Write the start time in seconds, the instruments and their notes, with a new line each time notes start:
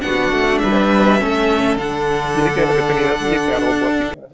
0.00 cello B3, viola D4, violin F#4 F#5
0.32 cello A3
0.58 cello G3, violin B4 E5
1.19 cello A3, viola C#4, violin A4
1.76 cello D3, viola D4, violin F#5
3.57 cello D4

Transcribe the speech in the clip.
sih. Tapi ya kalau terbatas gitu ya. jadi kayak rutinitas jadi kayak robot gitu nggak